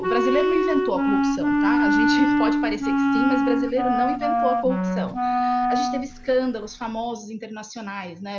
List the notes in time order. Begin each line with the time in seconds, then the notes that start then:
0.00 F#4
0.92 C#4
1.38 D4
2.78 C#4
3.73 B3
4.18 A#3
4.63 F#3
5.13 B3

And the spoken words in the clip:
O brasileiro não inventou a corrupção, tá? A gente pode parecer que sim, mas brasileiro não inventou a corrupção. A gente teve escândalos famosos internacionais, né?